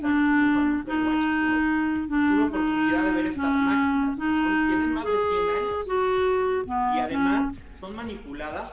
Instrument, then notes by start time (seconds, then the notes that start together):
clarinet
0.00 D4
0.86 D#4
2.08 D4
2.50 D#4
3.34 C#4
4.17 D#4
5.02 G#4
5.86 F#4
6.65 B3
7.09 C#4